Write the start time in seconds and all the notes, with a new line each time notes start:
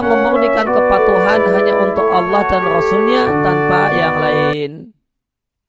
0.00 A#3 C#4 C#5 F#5
0.35 E5
0.63 B3 F#4 B4 D5
0.95 A3
1.30 G#3 E4
1.94 A3 A4 C#5
2.28 F#4
2.61 G4
3.24 D3 F#4 D5
3.89 B3 B4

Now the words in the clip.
memurnikan kepatuhan hanya untuk Allah dan Rasulnya tanpa yang lain.